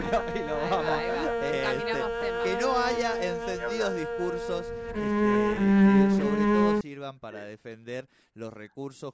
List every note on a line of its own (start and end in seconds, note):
0.00 4.94 A#3
4.94 5.56 G#3
5.56 6.18 G3
6.22 6.81 G#3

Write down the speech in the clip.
lo, vamos. ahí va. Este, que no haya encendidos discursos este, que sobre todo sirvan para defender los recursos